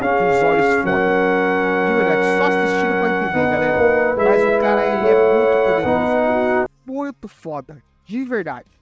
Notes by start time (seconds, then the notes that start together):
0.00 C#4 G#4 F5
0.83 F#3 A#4 F#5
3.33 B3 D#4 B4
3.77 A#3
4.15 G#3 E4 E5
4.61 F#5
5.00 A3 C#5
5.82 B3 D#4 B4
6.26 F#4